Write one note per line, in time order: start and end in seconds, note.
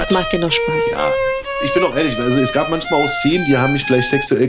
0.00 0.47 D#5
0.49 0.95 A#4
0.95 1.42 C5
1.44 1.91 C#5
1.91 2.84 D#5
2.84 3.31 F5
3.33 3.81 G5
3.82 4.27 G#5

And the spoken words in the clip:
Sex macht dir noch Spaß. Ja. Ich bin auch ehrlich, also es gab manchmal auch Szenen, die haben mich vielleicht sexuell